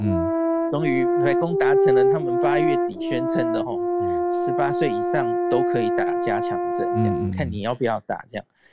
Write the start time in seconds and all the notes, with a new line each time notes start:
0.00 E4
0.74 F4
1.48 G4
2.18 F4
2.95 E4
3.67 F4